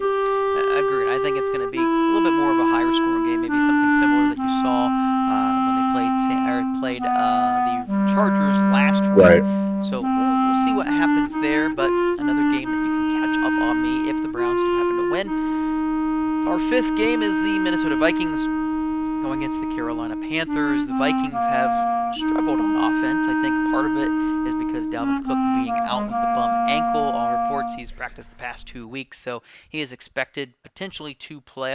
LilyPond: \new Staff \with { instrumentName = "clarinet" } { \time 4/4 \tempo 4 = 69 g'2 e'2 | d'4 c'2. | b4 g2~ g8 c'8~ | c'8 d'8 dis'8 f'8 d'8 dis'4.~ |
dis'8 f'4 dis'2~ dis'8~ | dis'2.~ dis'8 d'8 | c'8 ais4 dis'2~ dis'8~ | dis'8. cis'16 c'8 ais16 gis16 ais2 | }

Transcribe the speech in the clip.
Agreed. I think it's going to be a little bit more of a higher scoring game, maybe something similar that you saw uh, when they played or played uh, the Chargers last week. Right. So we'll, we'll see what happens there. But another game that you can catch up on me if the Browns do happen to win. Our fifth game is the Minnesota Vikings going against the Carolina Panthers. The Vikings have struggled on offense. I think part of it is because Dalvin Cook being out with the bum ankle. All reports he's practiced the past two weeks, so he is expected potentially to play